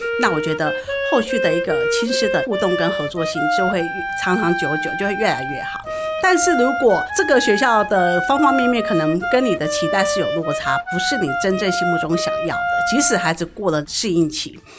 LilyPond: \new Staff \with { instrumentName = "clarinet" } { \time 4/4 \tempo 4 = 144 ais'4. c''8 cis''4 c''4 | ais'4 c''4 d''4. dis''8 | f''4 g''2.~ | g''2 dis''4 f''4~ |
f''8 fis''8 gis''2 fis''4 | f''4 dis''4 f''8 dis''8 d''4~ | d''4 dis''8 f''8 fis''4 f''8 dis''8 | f''4 dis''4 f''2 | }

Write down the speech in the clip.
那我觉得后续的一个亲师的互动跟合作性就会长长久久，就会越来越好。但是如果这个学校的方方面面可能跟你的期待是有落差，不是你真正心目中想要的，即使孩子过了适应期，